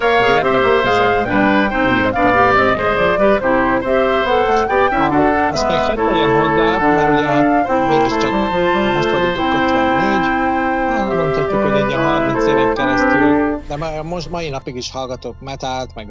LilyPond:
<<
  \new Staff \with { instrumentName = "flute" } { \time 4/4 \tempo 4 = 141 f''4 e''4 f''4 g''4~ | g''4 f''4 dis''4 d''4 | c''4 e''4 fis''4 g''4 | fis''4 e''4 cis''2 |
fis''4 f''4 g''4 a''4~ | a''2 g''2~ | g''2 e''4 d''4 | e''4 c''4 b'4 a'4 | }
  \new Staff \with { instrumentName = "oboe" } { \time 4/4 cis''4 c''2 b'4 | c''4 d''4. c''4 b'8 | g'4 c''2 d''8 e''8 | a'4 b'4 a'2~ |
a'2 c''2~ | c''1~ | c''2. b'4~ | b'4 a'4 g'2 | }
  \new Staff \with { instrumentName = "clarinet" } { \time 4/4 ais'8 gis'8 g'4 gis'4 d'4 | dis'4 d'8 g'4 gis'4 g'8 | e'4 g'4 a'4 g'8 e'8 | fis'8 d'8 b4 e'2 |
d'2 e'2 | f'2 e'2~ | e'2 g'2 | e'2 d'2 | }
  \new Staff \with { instrumentName = "bassoon" } { \time 4/4 ais4 c'8 ais8 gis4 g4 | c'4 b4 c'8 gis8 f8 g8 | c4 c'4 b8 a8 b8 cis'8 | d'4 gis4 a2 |
d4 d'4 c'8 ais8 a8 g8 | f8 g8 a8 f8 c'2~ | c'2. g4 | gis4 a4 b8 c'8 d'4 | }
>>